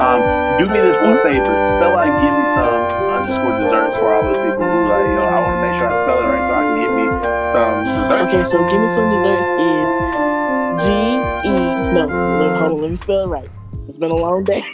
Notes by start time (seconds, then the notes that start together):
0.00 B3 D4 B4 G5
0.66 A3 A4 C5 F#5
1.31 G3 D4 B4 G5
1.96 D4 F4 D5 A5
2.62 A#3 G5
2.98 G3
3.25 C4 E4 C5
3.61 A#3 D4
3.91 A3 E4
4.25 G3
4.58 F3 F4 A5
4.93 G3
5.24 F3
5.87 A#3 D5 F5
6.23 C4
6.53 D4 A4
6.88 C4
7.20 A#3 D5 G5
7.83 C4 E4 C5
8.49 F3 F4 A5
9.14 F4
9.81 E4
10.12 D4 D5
10.47 C4
10.76 A#3 G5
11.44 C4 E4 C5
11.76 A#4
12.07 F3 C4 A4 F5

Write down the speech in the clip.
Um, do me this one Mhm. favor. Spell out give me some underscore desserts for all those people who like, yo, I want to make sure I spell it right so I can get me some desserts. Okay, so give me some desserts is G E no, let, hold on, let me spell it right. It's been a long day.